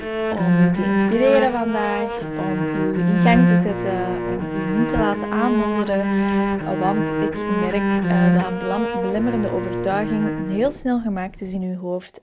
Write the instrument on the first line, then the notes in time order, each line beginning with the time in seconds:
cello
0.00 A3
0.38 F3
0.75 G3
1.12 A3
1.48 A#3
2.21 D#3
2.96 F3
3.67 A#2
4.39 D#3
5.14 G#3
5.85 G3
6.59 D#3
7.34 G#3
7.72 G3
8.03 F3
8.42 A#3
9.16 A#2
9.90 D#3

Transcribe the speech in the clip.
om u te inspireren vandaag, om u in gang te zetten, om u niet te laten aanmodderen, want ik merk uh, dat een belemmerende overtuiging heel snel gemaakt is in je hoofd.